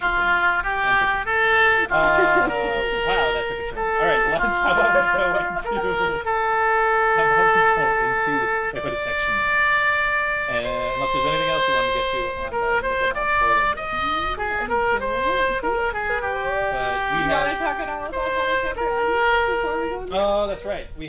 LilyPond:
\new Staff \with { instrumentName = "oboe" } { \time 4/4 \tempo 4 = 96 f'4 g'4 a'4 f'4 | ais'2 a'4 f'4~ | f'4 ais'4 a'2~ | a'2 d''2~ |
d''4 c''2. | ais'8 c''8 d''4 dis''4 gis'8 ais'8 | c''4 ais'8 gis'8 g'2~ | g'4 c''4 ais'2 | }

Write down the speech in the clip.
shipping fan fiction. Uh, wow, that took a turn. All right, let's. How about we go into? How about we go into the spoiler section now? Uh, unless there's anything else you wanted to get to on the, the non-spoiler bit, Mm, I don't think so. but we Do you have. want to talk at all about how the chapter ended before we go into Oh, that's right. We